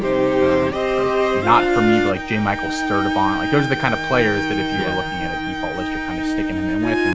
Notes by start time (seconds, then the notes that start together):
0.00 C3 D#4 G4 C5
0.70 C4 G4 C5 D#5
1.42 F4 F5
1.48 D4
1.80 A#4
2.14 D#4 G5
3.60 D#3
5.74 D#4
6.81 F4 G#5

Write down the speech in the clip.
uh, like not for me, but like J. Michael Sturdivant. Like those are the kind of players that if you yeah. were looking at a default list, you're kind of sticking him in with. And